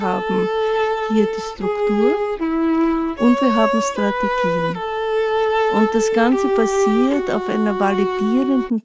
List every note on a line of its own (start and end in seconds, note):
0.00 1.56 A4
1.61 2.39 G#4
2.39 3.16 E4
3.16 3.95 C#5
3.95 4.74 B4
4.74 6.32 A4
6.32 7.11 G4
7.12 8.70 F#4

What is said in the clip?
haben hier die Struktur und wir haben Strategien. Und das Ganze basiert auf einer validierenden